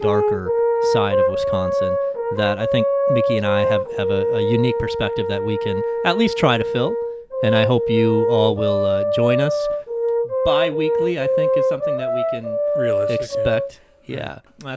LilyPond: \new Staff \with { instrumentName = "horn" } { \time 4/4 \tempo 4 = 140 gis'4 ais'4. c''8 cis''4~ | cis''4 ais'8 c''8 cis''2 | c''4 ais'2.~ | ais'1~ |
ais'4 c''4 ais'2 | d''2. ais'4 | c''4 ais'4 c''4. d''8 | e''4 d''2 cis''4 | }